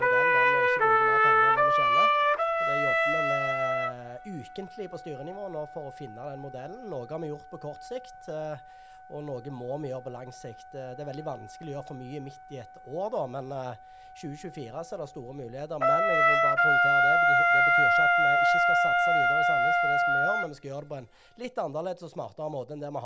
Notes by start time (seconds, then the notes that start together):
0.00 B4
0.80 A4
1.56 D5
2.37 E5
3.93 F#5
15.80 E5
16.56 F5